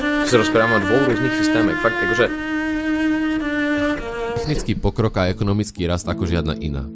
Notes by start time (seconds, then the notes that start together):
0.00 D4
0.30 D#4
0.55 F4
0.82 D4
1.12 D#4
1.68 F4
2.26 D#4
3.40 D4
3.98 A#3